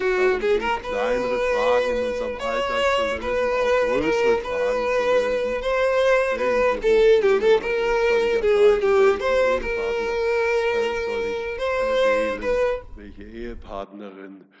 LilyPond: \new Staff \with { instrumentName = "violin" } { \time 4/4 \tempo 4 = 150 fis'4 gis'8 ais'8 b'2~ | b'2 cis''2 | b'2 ais'4 b'4~ | b'2 c''2 |
b'4 a'4 g'8 a'8 ais'4~ | ais'4 gis'4 g'4 c''4 | ais'1~ | ais'4 c''2 b'4 | }